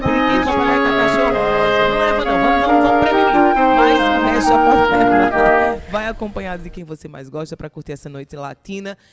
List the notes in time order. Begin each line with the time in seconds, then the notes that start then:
0.00 C4 D#4 D#5 G#5
0.47 C#4 G#4 C#5
0.89 E5
1.32 G#3 C5 D#5
2.21 C#4 C#5 F5
2.65 D4 A#4
3.09 D#4 G4 G5
3.32 D4 F4
3.54 C4 D#4 C5
3.76 A#3
3.98 G#3 F5
4.22 G5
4.35 G#5
4.42 A#3 A#4 G5
4.88 A#2 D4 F5
5.10 G#4
5.30 D#3 A#3 G4 D#5